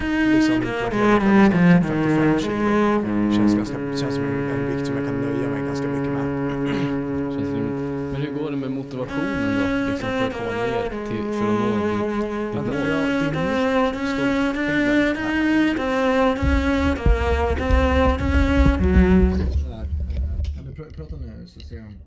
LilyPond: \new Staff \with { instrumentName = "cello" } { \time 4/4 \tempo 4 = 99 dis'4 ais8 gis8 g8 f8 dis4 | gis4 gis,4 cis2~ | cis1~ | cis2. cis'4~ |
cis'8 c'8 ais4 gis2~ | gis4 cis'4 c'4 cis'4 | d'4 dis'4 c'4 cis'4 | ais4 c'4 cis'4 fis4 | }